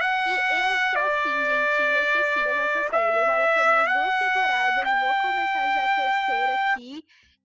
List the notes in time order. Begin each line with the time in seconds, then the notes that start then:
0.00 F#5
0.95 D5
2.92 E5
3.87 F#5
4.84 G5